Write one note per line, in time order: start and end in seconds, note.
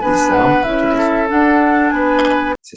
0.00 0.65 B3
0.00 0.64 D4
0.00 0.97 B4
0.00 0.32 G#5
0.32 0.63 F#5
0.63 1.30 C#4
0.63 1.27 E4
0.63 1.27 E5
0.97 1.94 A4
1.27 2.55 D4
1.27 1.92 D4
1.27 1.89 F#5
1.89 2.55 B3
1.89 2.55 B4
1.89 2.53 G#5